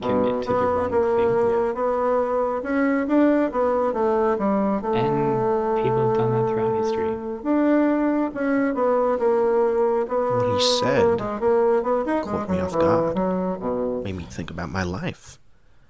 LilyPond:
\new Staff \with { instrumentName = "bassoon" } { \time 4/4 \tempo 4 = 137 b,4 b4 ais2 | b2 cis'4 d'4 | b4 a4 g4 a4~ | a1~ |
a4 d'2 cis'4 | b4 ais2 b4~ | b4 ais8 gis8 ais4 b8 dis'8 | gis8 fis8 e4 fis4 b,4 | }